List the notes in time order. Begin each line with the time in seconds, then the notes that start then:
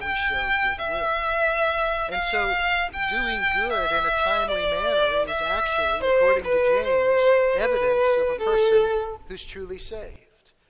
0.00 G5
0.78 E5
2.11 F5
2.93 G5
3.69 E5
4.47 D5
5.27 E5
6.00 C5
6.44 B4
6.83 C5
7.60 B4
8.38 A4